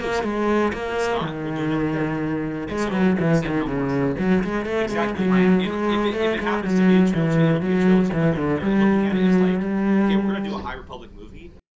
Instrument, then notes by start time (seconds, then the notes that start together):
cello
0.00 A#3
0.23 G#3
0.73 A#3
1.20 D#3
2.68 G#3
2.91 F#3
3.19 E3
3.46 D#3
3.66 C#3
4.18 F#3
4.44 G#3
4.65 A3
4.89 G#3
5.18 F#3
5.64 G#3
6.12 A3
6.40 G#3
6.64 F#3
7.14 E3
7.60 F#3
8.13 E3
8.36 D3
8.61 G3
9.11 F#3
9.59 G3